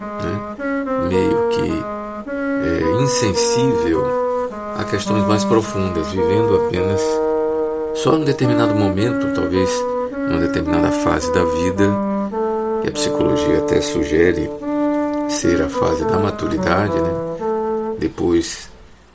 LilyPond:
\new Staff \with { instrumentName = "bassoon" } { \time 4/4 \tempo 4 = 107 gis4 cis'8 c'8 ais4 gis4 | cis'4 b4 ais4 b4 | gis4 g4 gis4 ais4 | dis2. d'4 |
cis'4 b4 cis'4 d'4 | b4 g4 a4 d4~ | d2 d'4. cis'8 | b8 a8 gis8 fis8 e4 a4 | }